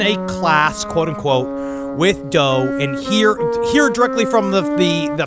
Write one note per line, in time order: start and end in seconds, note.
0.00 0.61 F#3
0.63 1.24 G#3
1.24 2.45 C#3
2.46 3.03 C#4
3.03 3.33 C4
3.36 3.96 A#3
3.96 4.57 C4
4.58 5.19 D4